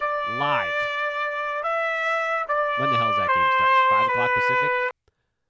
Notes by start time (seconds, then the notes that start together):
0.00 D5
1.63 E5
2.47 D5
3.28 C5
4.08 B4